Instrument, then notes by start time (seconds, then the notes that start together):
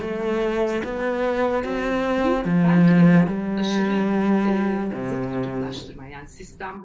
cello
0.00 A3
0.84 B3
1.63 C4
2.44 F3
3.27 G3
4.92 C3